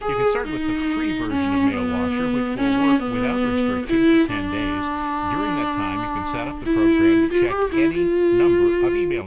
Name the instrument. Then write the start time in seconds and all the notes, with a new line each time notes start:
viola
0.01 G#4
0.44 D#4
1.30 C#4
1.72 B3
2.57 C#4
2.99 B3
3.89 E4
4.28 D4
6.65 E4
7.30 F4
7.49 G4
7.72 E4
7.93 F4